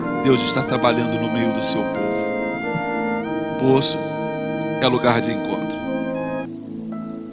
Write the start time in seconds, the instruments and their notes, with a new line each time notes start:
0.00 tuba D4, trombone F4, horn A#4, trumpet F5
0.67 tuba D#4, trombone D#4, trumpet G5
1.30 tuba C4, horn C5
1.94 tuba G#3, trumpet F5
2.59 tuba A#3, trombone D4, horn A#4
3.23 tuba D#3, trombone D#4, trumpet G5
5.16 tuba D#4
5.81 tuba C4, horn C5
6.14 trumpet G#5